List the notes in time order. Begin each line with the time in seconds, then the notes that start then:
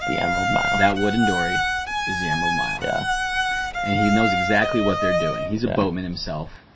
0.00 F5
0.96 F#5
1.86 G#5
2.81 F#5
3.73 F5
4.61 D#5